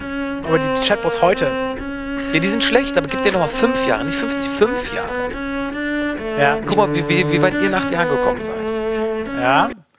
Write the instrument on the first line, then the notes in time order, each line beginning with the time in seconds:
cello
0.00 C#4
0.47 C4
0.88 A#3
1.32 C4
1.79 C#4
3.09 C4
3.34 A#3
3.52 C4
3.95 C#4
4.62 B3
4.86 A#3
5.08 B3
5.33 C#4
5.73 D4
6.18 A3
6.63 D3
7.51 D4
7.72 C#4
7.93 B3
8.37 A3
9.26 C#4